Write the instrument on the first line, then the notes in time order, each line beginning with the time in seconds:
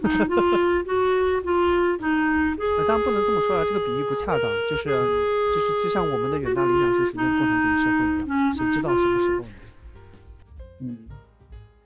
clarinet
0.00 D#4
0.27 F4
0.85 F#4
1.43 F4
1.98 D#4
2.57 G#4
4.27 A#4
4.84 G#4
6.42 F#4
6.54 F4
7.14 D#4
8.25 C#4
8.55 D#4
8.84 F4